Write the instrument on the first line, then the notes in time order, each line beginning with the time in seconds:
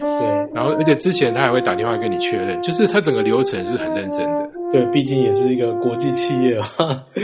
horn
0.00 D4
0.51 D#4
1.02 F4
3.03 G4
3.55 F4
3.76 D#4
4.01 D4
4.54 F4
5.04 G4
5.53 F4